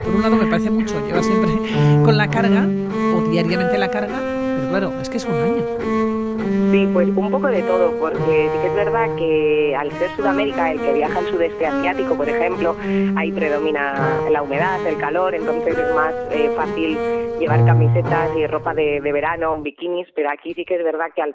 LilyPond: \new Staff \with { instrumentName = "double bass" } { \time 4/4 \tempo 4 = 103 a4. gis8 a4 d4 | g4 a4 b4 c'4~ | c'4 ais4 a4 g4~ | g4 ais4 dis2~ |
dis4 dis'8 cis'8 c'8 ais8 gis4 | cis'8 c'8 ais8 gis8 g4 gis4 | dis4 gis4. ais8 b4 | ais8 gis8 ais4 ais,4 dis4 | }